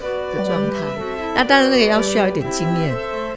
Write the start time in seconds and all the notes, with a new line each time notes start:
0.00 B3 F#4 B4 D5
0.45 G3 G4
0.73 E5
0.96 C4 F#4 A4
1.18 E4
1.40 B3 F#4 D5
1.46 B4
1.91 G3 G4
2.40 C4 E4 G4 E5
2.88 A4 C5
3.12 A3